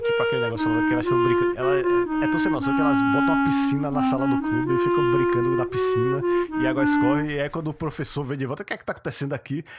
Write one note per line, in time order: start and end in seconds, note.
0.00 0.52 A#4
0.54 1.02 D#4
1.02 1.54 F4
1.58 1.82 F#4
1.82 2.05 F4
2.05 2.57 D#4
2.58 3.87 C#4
3.89 4.15 C4
4.15 4.40 C#4
4.40 4.65 D#4
4.65 5.69 F4
5.69 6.19 F#4
6.19 6.45 F4
6.48 6.73 D#4
6.73 7.25 D4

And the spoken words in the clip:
Tipo aquele negócio lá que elas estão brincando. Ela é, é tão sem noção que elas botam uma piscina na sala do clube e ficam brincando na piscina e a água escorre. E aí quando o professor vem de volta, o que é que tá acontecendo aqui?